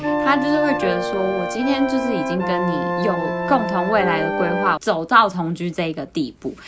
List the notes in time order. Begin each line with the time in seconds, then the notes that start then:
0.00 D4 F4 D5 A5
0.79 A#3 G5
1.57 C4 E4 C5
2.37 F3 F4 A5
3.19 E4
3.97 G3 D4 G5
4.35 B4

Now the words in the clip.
他就是会觉得说，我今天就是已经跟你有共同未来的规划，走到同居这一个地步。